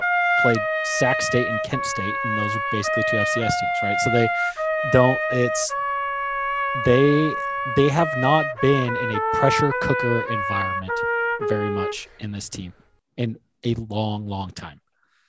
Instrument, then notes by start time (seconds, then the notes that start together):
trumpet
0.00 F5
0.54 D#5
1.71 C#5
2.83 D#5
3.41 F5
4.56 D#5
5.68 C#5
7.97 D#5
8.57 C#5
8.86 B4
9.13 A4
9.70 B4
10.26 C#5
10.88 A#4
11.40 G#4